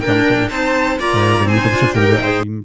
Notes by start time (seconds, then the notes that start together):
0.00 D4 A#4 G5
0.49 C4 D#4 C5 A5
0.98 A#3 F4 D5 A#5
1.44 C4 D#4 C5 G#5
1.71 D4 F4
1.93 D#4 G4 A#4 G5
2.22 G#4 C5